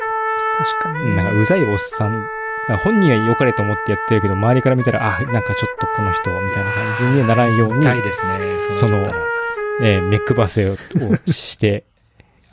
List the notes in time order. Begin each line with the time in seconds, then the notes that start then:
0.00 A4
0.93 B4
1.92 A4
4.78 C#5
5.28 B4
5.78 A4
6.24 B4
7.20 C#5
7.70 B4
8.17 A4
8.38 G#4
9.10 A#4
9.56 G#4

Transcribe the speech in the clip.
確かにね。なんかうざいおっさん本人は良かれと思ってやってるけど、周りから見たら、あ、なんかちょっとこの人、みたいな感じにはならんように、痛いですね、その、えー、目配せをして、